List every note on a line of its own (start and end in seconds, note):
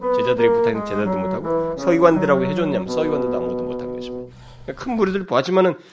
0.00 0.35 B3
0.36 0.72 A#3
0.72 1.03 G#3
1.03 1.39 F#3
1.42 1.75 E3
1.75 2.10 C#3
2.14 2.84 F#3
2.84 4.25 B2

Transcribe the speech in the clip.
제자들에게 부탁했는 제자들도 못하고 서기관들하고 해줬냐면 서기관들도 아무것도 못한 것입니다. 큰 무리들 보았지만은